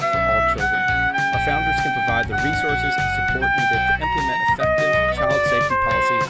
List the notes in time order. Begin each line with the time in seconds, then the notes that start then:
0.00 E5
0.59 F#5
1.13 G5
2.31 F#5
3.40 G5
4.01 A#5
4.58 D#5
5.17 D5
5.69 C5